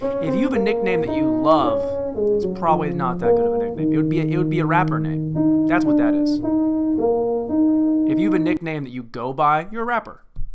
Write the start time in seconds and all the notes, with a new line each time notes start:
0.01 C#4
0.26 C4
0.53 A#3
1.07 D#4
1.63 C#4
2.15 G#3
2.41 F#3
2.68 F3
3.22 A#3
3.75 D#3
5.35 D#4
5.85 D4
6.43 D#4
6.98 A#3
7.49 D#4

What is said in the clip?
If you have a nickname that you love, it's probably not that good of a nickname. It would be a, it would be a rapper name. That's what that is. If you have a nickname that you go by, you're a rapper.